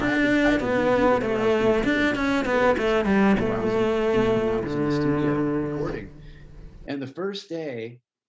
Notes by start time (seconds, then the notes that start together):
0.00 D4
0.60 B3
1.21 A3
1.84 D4
2.15 C#4
2.45 B3
2.77 A3
3.05 G3
3.39 A3
4.63 D3